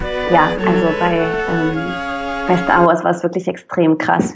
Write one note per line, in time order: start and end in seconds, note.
0.00 0.57 B3
0.00 0.25 F#4
0.00 0.59 B4
0.00 0.57 D5
0.28 0.57 G#4
0.57 0.86 F#3
0.57 1.71 A4
0.57 0.85 A4
0.57 1.15 C#5
0.85 1.16 G#3
0.85 1.14 B4
1.15 1.44 A3
1.15 2.86 C#5
1.15 1.74 F#5
1.44 1.73 B3
1.71 2.86 C#4
1.71 2.86 G#4
1.71 2.86 F5